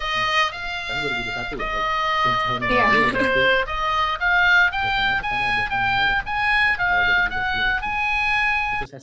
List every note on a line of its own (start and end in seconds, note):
0.00 0.51 D#5
0.51 1.56 F5
1.59 2.61 D#5
2.61 3.13 D5
3.13 3.65 C5
3.66 4.18 D#5
4.20 4.71 F5
4.71 5.22 G5
5.22 5.70 G#5
5.70 6.22 G5
6.26 6.78 G#5
6.78 7.29 F5
7.29 7.81 F#5
7.81 8.86 G#5